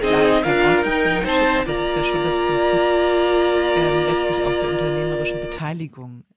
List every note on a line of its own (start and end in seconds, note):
0.00 0.43 C4
0.00 0.44 D#4
0.00 0.41 G#4
0.00 0.43 D#5
0.43 0.82 D4
0.43 0.85 F4
0.43 1.24 A#4
0.43 0.84 F5
0.82 1.23 D#4
0.82 1.65 D#4
0.82 1.26 G5
1.24 1.65 C4
1.24 1.65 C5
1.24 1.67 A5
1.65 5.58 A#3
1.65 5.58 F4
1.65 5.58 D5
1.65 5.58 A#5